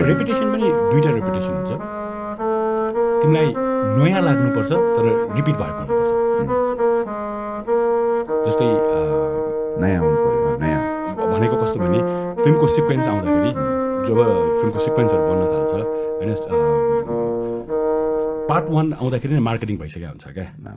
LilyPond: \new Staff \with { instrumentName = "bassoon" } { \time 4/4 \tempo 4 = 102 cis'8 c'8 ais4 fis4 gis4 | a4 ais4 c'4 cis'4 | ais4 gis4 ais4 b8 ais8 | gis4 ais4 dis2~ |
dis4 ais4 dis'4 a4 | f4 ais4 dis'8 d'8 c'4 | ais4 dis2. | ais4 ais,4 dis2 | }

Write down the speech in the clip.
रेपुटेसन पनि दुईवटा रेपुटेसन हुन्छ। तिमीलाई नयाँ लाग्नुपर्छ तर रिपिट भएको हुनुपर्छ। जस्तै नयाँ हुनु पऱ्यो नयाँ। भनेको कस्तो भने फिल्मको सिक्वेन्स आउँदाखेरि जब फिल्मको सिक्वेन्सहरू बन्न थाल्छ होइन पार्ट वान आउँदाखेरि नै मार्केटिङ भइसकेको हुन्छ क्या।